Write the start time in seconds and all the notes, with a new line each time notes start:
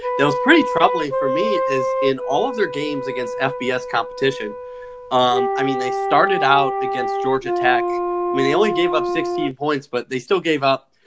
0.00 B4
1.10 C5
2.13 B4
5.29 G4
7.40 F4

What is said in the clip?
that was pretty troubling for me is in all of their games against FBS competition. Um I mean they started out against Georgia Tech. I mean they only gave up 16 points, but they still gave up